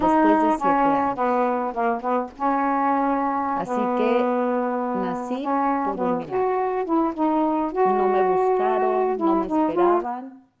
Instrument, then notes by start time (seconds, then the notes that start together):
saxophone
0.00 D#4
0.57 C#4
1.15 B3
1.73 A#3
2.01 B3
2.36 C#4
3.64 B3
5.40 C#4
5.94 B3
6.28 F#4
6.84 E4
7.14 D#4
7.72 F#4
9.16 E4
9.46 D#4
9.73 F4